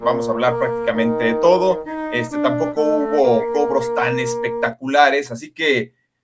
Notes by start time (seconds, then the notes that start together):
0.00 A#2
0.45 A#3
0.93 D#3
1.85 D#4
2.31 D4
2.75 A3
3.21 A#3